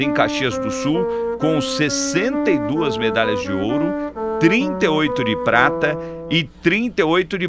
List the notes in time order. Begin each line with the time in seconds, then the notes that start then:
0.00 D4
0.49 C4
0.92 A#3
1.38 C4
1.85 C#4
2.29 D4
2.74 A3
3.21 B3
3.43 C#4
3.67 D4
4.14 A3
4.58 F#3
5.04 B3
5.50 E3